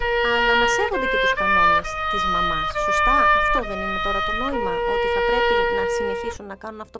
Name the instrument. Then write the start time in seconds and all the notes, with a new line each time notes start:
oboe
0.00 A#4
0.93 C5
1.36 D5
1.83 D#5
2.74 D5
3.62 D#5
4.52 A#4